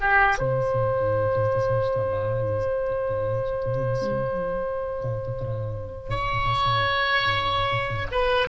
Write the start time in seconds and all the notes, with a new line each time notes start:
0.00 G4
0.38 C5
6.09 C#5
8.11 B4